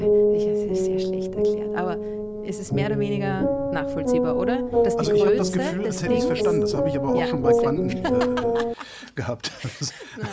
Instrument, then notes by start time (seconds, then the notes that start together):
tuba
0.00 G#3
0.67 F#3
1.35 G#3
2.71 C#3
3.40 C#4
4.04 B3
4.73 A#3
5.05 G#3
5.37 F#3
6.06 B3
6.37 G#3
6.74 C#4
7.07 B3
7.43 A#3
7.76 F#3
8.08 B3
8.41 A#3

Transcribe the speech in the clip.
ich habe es sehr schlecht erklärt, aber es ist mehr oder weniger nachvollziehbar, oder? Dass die Also ich habe das Gefühl, als hätte ich es verstanden. Das habe ich aber auch Ja, schon bei Quanten äh, gehabt.